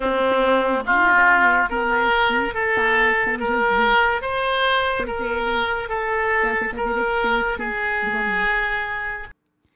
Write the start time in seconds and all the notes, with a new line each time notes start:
0.00 C4
0.86 F4
1.69 A#4
2.54 A4
3.40 A#4
4.21 C5
5.07 A#4
5.88 A4
6.76 A#4
7.58 G#4